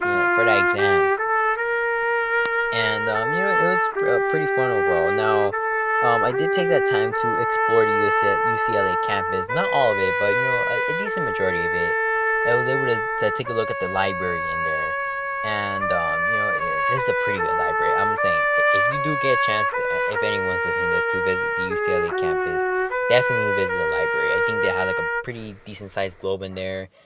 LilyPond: \new Staff \with { instrumentName = "trumpet" } { \time 4/4 \tempo 4 = 76 f'4 g'8 a'8 ais'2 | a'4 g'2 a'4 | g'4 a'2. | b'2 a'2~ |
a'4 cis''2. | d''4 cis''8 b'8 a'4 d''4 | cis''4 b'8 ais'2 gis'8 | fis'4 b'4 ais'2 | }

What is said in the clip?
You know, for that exam. And um, you know, it was uh, pretty fun overall. Now, um, I did take that time to explore the UCLA campus. Not all of it, but you know, a, a decent majority of it. I was able to, to take a look at the library in there and um, you know this is a pretty good library. I'm saying if you do get a chance, to, if anyone's listening to to visit the UCLA campus, definitely visit the library. I think they have like a pretty decent sized globe in there.